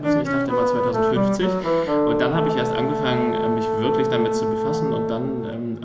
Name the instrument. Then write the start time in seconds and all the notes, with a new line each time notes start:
bassoon
0.03 D4
0.24 C#4
0.48 B3
0.92 A3
1.14 G3
1.40 F#3
1.62 E3
1.85 D3
2.32 A3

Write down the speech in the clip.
müssen. Ich dachte immer 2050. Und dann habe ich erst angefangen, äh, mich wirklich damit zu befassen und dann ähm,